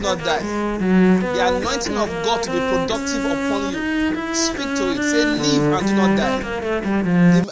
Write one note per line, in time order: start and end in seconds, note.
0.02 0.19 B3
0.19 0.40 A#3
0.41 0.80 G#3
0.80 1.21 F#3
1.21 1.62 B3
1.64 1.85 A#3
1.88 2.07 G#3
2.07 2.47 A#3
2.47 2.88 C4
2.91 3.73 C#4
3.73 4.14 D#4
4.15 4.56 E4
4.57 4.96 C#4
4.96 5.37 D4
5.37 5.78 D3
5.81 6.21 G3
6.21 6.41 C4
6.42 6.62 A#3
6.62 6.83 A3
6.84 7.04 G3
7.04 7.44 F3